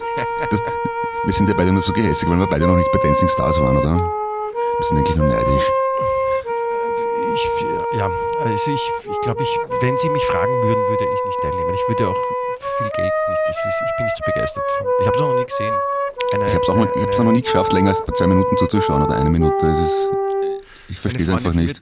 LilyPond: \new Staff \with { instrumentName = "saxophone" } { \time 4/4 \tempo 4 = 93 ais'1 | c''2 gis'4 ais'4 | c''2 ais'2~ | ais'2 gis'8 ais'8 b'4~ |
b'2.~ b'8 cis''8 | dis''4 e''4 dis''8 cis''8 b'4 | cis''4 b'2 a'4 | b'4 a'4 g'2 | }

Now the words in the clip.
das. Wir sind ja beide nur so gehässig, weil wir beide noch nicht bei Dancing Stars waren, oder? Wir sind eigentlich nur neidisch. Ich, ja, also ich, ich glaube, ich, wenn Sie mich fragen würden, würde ich nicht teilnehmen. Ich würde auch viel Geld nicht. Das ist, ich bin nicht so begeistert von. Ich habe es auch noch nie gesehen. Eine, Ich habe es auch, noch- ich hab's auch noch nie geschafft, länger als zwei Minuten zuzuschauen oder eine Minute. Es ist, ich verstehe es einfach nicht.